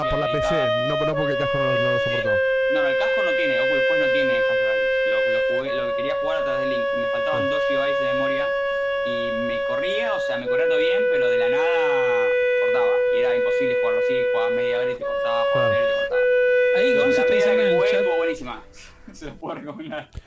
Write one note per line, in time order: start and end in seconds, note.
0.00 1.13 D#5
1.13 2.24 C#5
2.24 5.63 C5
5.64 10.44 C#5
10.44 14.97 B4
15.00 16.10 C#5
16.10 18.37 B4